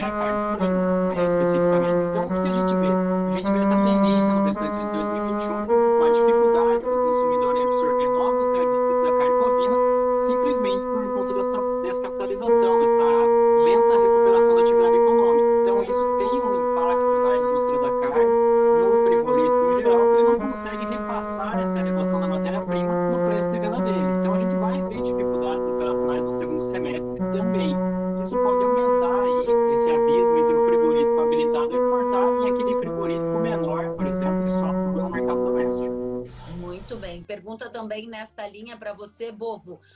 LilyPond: \new Staff \with { instrumentName = "bassoon" } { \time 4/4 \tempo 4 = 53 gis8 fis8 f4 fis4 g4 | gis4 ais4 b2~ | b2. ais4~ | ais2 b2 |
ais4 b8 ais8 gis4 fis4 | f4 fis4 b,2 | fis4 b4 ais2 | b4 e4 fis4 b,4 | }